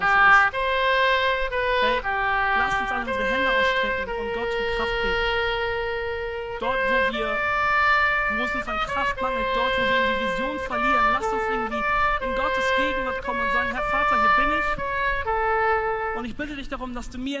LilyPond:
\new Staff \with { instrumentName = "oboe" } { \time 4/4 \tempo 4 = 118 g'4 c''2 b'4 | g'2 c''2 | ais'1~ | ais'4 c''4 d''2~ |
d''4 dis''8 cis''8 c''2~ | c''4 d''4 a'4 d''4 | c''2 cis''4 d''4~ | d''4 cis''4 a'2 | }